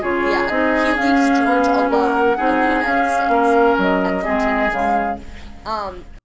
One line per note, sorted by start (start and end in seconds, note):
0.00 0.49 C#3
0.00 0.48 F4
0.00 1.88 G#4
0.00 0.47 C#5
0.47 0.96 C4
0.47 0.96 D#4
0.47 0.94 D#5
0.96 1.44 C#4
0.96 2.37 C#4
0.96 1.90 F5
1.44 1.89 B3
1.89 2.36 A#3
1.89 2.36 A#4
1.89 2.83 F#5
2.36 2.84 C4
2.36 2.83 D#4
2.36 3.30 G#4
2.83 3.28 C#4
2.83 4.23 C#4
2.83 3.76 F5
3.28 3.75 A#3
3.28 4.24 A#4
3.77 4.24 F#3
3.77 4.72 D#5
4.23 4.71 G#3
4.23 4.70 C4
4.23 5.18 G#4
4.71 5.18 C#3
4.71 5.18 G#3
4.71 5.19 F5